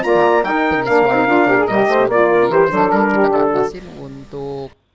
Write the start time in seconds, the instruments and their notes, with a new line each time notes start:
0.00 bassoon A#3, saxophone F4 D5, trumpet A#5
0.43 saxophone D#4 A#4, bassoon D#4, trumpet G5
0.85 bassoon A#3, saxophone D4, trumpet F5
1.08 bassoon C4, saxophone D#4
1.26 bassoon D4, saxophone F4
1.48 saxophone G4
1.58 saxophone G#4
1.67 bassoon G3, saxophone G4, trumpet D#5
1.87 bassoon A3, saxophone C5
2.07 bassoon A#3, saxophone F4 D5, trumpet D5
2.28 saxophone A#4
2.48 bassoon E3, saxophone G4, trumpet C5
2.68 bassoon F#3, saxophone D4 A4
2.91 bassoon G3, trumpet A#4
3.12 saxophone G4
3.28 bassoon D3, trumpet A4
3.50 saxophone F#4